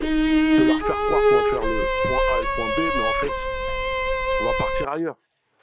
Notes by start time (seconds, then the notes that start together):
0.02 D#4
0.80 G#4
1.62 C5
2.43 C#5
3.27 C5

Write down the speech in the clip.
de leur faire croire qu'on va faire le point A et le point B, mais en fait, on va partir ailleurs?